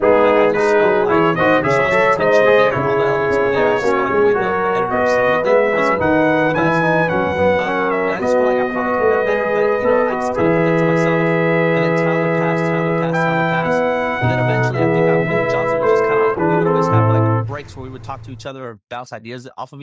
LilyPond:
<<
  \new Staff \with { instrumentName = "trumpet" } { \time 4/4 \tempo 4 = 110 gis'4 b'4 cis''8 dis''8 e''4 | dis''4 cis''2.~ | cis''4 dis''4 e''4 fis''4 | gis''4 fis''4. e''8 dis''4~ |
dis''2. e''4~ | e''1 | g''4 fis''2 e''4~ | e''4 c''4 b'8 a'4. | }
  \new Staff \with { instrumentName = "horn" } { \time 4/4 dis'4 gis'4. c''8 cis''4 | c''4 gis'2 fis'8 gis'8 | ais'4 b'2.~ | b'2 ais'4 fis'4 |
b'1~ | b'1~ | b'2~ b'8 a'8 gis'4 | b'4. a'8 gis'4 e'4 | }
  \new Staff \with { instrumentName = "trombone" } { \time 4/4 b4 dis'4 e'8 fis'8 gis'8 a'8 | dis'8 gis'8 e'4. dis'8 cis'4 | fis'2 b8 cis'8 dis'4 | e'8 dis'8 cis'8 b8 cis'4 b4 |
fis'4 gis'4 a'8 fis'8 gis'4~ | gis'1 | e'2 dis'4 b4 | e'2 d'8 c'4. | }
  \new Staff \with { instrumentName = "tuba" } { \time 4/4 gis4. fis8 e8 dis8 cis8 fis8 | gis4 cis4 cis'8 b8 ais8 gis8 | fis4 b4 gis4 dis4 | e4 fis2 b4~ |
b8 a8 gis4 b4 e4~ | e1~ | e4 b4 b,4 e4 | gis4 a4 e4 a,4 | }
>>